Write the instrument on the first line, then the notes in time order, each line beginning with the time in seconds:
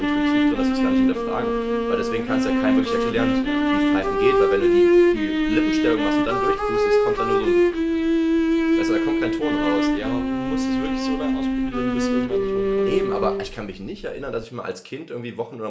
viola
0.00 D4
0.55 C4
1.14 A#3
2.26 C4
2.84 A#3
3.15 C4
3.45 D4
4.02 G4
4.59 F4
5.15 D#4
5.97 D4
6.30 G4
6.57 G#4
7.16 G4
7.44 F4
7.73 E4
9.41 D4
10.01 C4
11.72 B3
12.29 G3